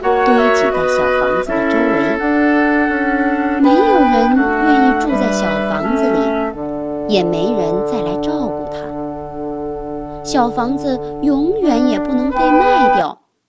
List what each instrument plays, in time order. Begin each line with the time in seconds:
0.00 bassoon A#3, clarinet F#4, oboe C#5, flute F#5
0.37 flute E5
0.70 bassoon B3, oboe B4, flute D#5
1.45 bassoon C#4, clarinet E4, oboe A4, flute E5
2.18 clarinet D4, bassoon D4, flute F#5
2.88 bassoon C#4
3.62 bassoon B3, oboe B4, flute G5
4.34 bassoon A3, oboe F#4, flute F#5
5.07 bassoon G3, oboe B4, flute E5
5.78 bassoon A3, clarinet C#4, oboe A4
6.51 bassoon D3, clarinet D4, flute F#5
11.61 bassoon D4
12.30 bassoon B3, oboe B4, flute G5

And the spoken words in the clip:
堆积在小房子的周围。没有人愿意住在小房子里。也没人再来照顾他。小房子永远也不能被卖掉，